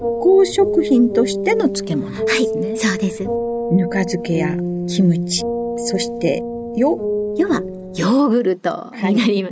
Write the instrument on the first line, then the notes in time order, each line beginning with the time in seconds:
tuba
0.00 A#3
0.59 G#3
1.09 G3
2.16 A3
3.24 A#3
4.31 F3
5.38 A#3
6.97 G#3
7.51 F#3